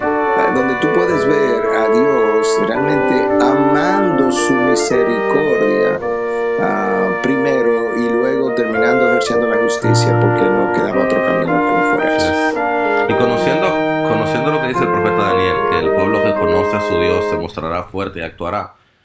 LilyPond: <<
  \new Staff \with { instrumentName = "trumpet" } { \time 4/4 \tempo 4 = 110 d''2. cis''4~ | cis''4 b'4 a'2 | d''8. f''16 dis''2 d''4~ | d''2.~ d''8 dis''8 |
f''4 d''4 ais'2 | dis''4 f''4 g''4 f''4 | g''2. c''4 | cis''4 dis''4 c''2 | }
  \new Staff \with { instrumentName = "horn" } { \time 4/4 a'4 b'2 a'4~ | a'4 g'2 f'4~ | f'4 ais'4 c''4 ais'4~ | ais'1 |
c''4 ais'4 f'2 | c''4 ais'2.~ | ais'2. a'4 | ais'2 gis'2 | }
  \new Staff \with { instrumentName = "trombone" } { \time 4/4 fis'2 e'2~ | e'4 d'2.~ | d'4 g'4 f'2~ | f'1~ |
f'2 d'2 | g'4 f'4 dis'4 d'4 | dis'2. f'4~ | f'4 dis'2. | }
  \new Staff \with { instrumentName = "tuba" } { \time 4/4 d'8 cis'8 b8 a8 gis4 a4~ | a4 b8 c'8 d'4. c'8 | ais8 a8 g4 a4 ais4~ | ais1 |
a4 ais4 ais,4 ais4 | c'4 d'4 dis'4 ais8 gis8 | g8 f8 dis2 f4 | ais8 gis8 g4 gis2 | }
>>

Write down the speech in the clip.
Ah, donde tú puedes ver a Dios realmente amando su misericordia uh, primero y luego terminando ejerciendo la justicia porque no quedaba otro camino que no fuera eso. Y conociendo, conociendo lo que dice el profeta Daniel, que el pueblo que conoce a su Dios se mostrará fuerte y actuará,